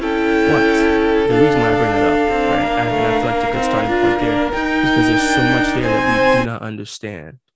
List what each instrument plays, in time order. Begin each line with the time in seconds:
0.00 cello C#4, viola E4, violin A4 G5
1.28 viola D4, cello D4, violin F5
2.29 cello C4
2.59 cello A#3, violin A#4
2.90 cello A3
3.22 cello A#3
3.53 cello C4, viola D#4
3.87 cello D4, viola F4
4.18 cello A#3, viola D4
4.51 cello D#4, viola D#4, violin G5
5.16 cello D4
5.81 cello C4, violin C5 G#5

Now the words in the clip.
But the reason why I bring that up, right, I, and I feel like the good starting point there is because there's so much there that we do not understand,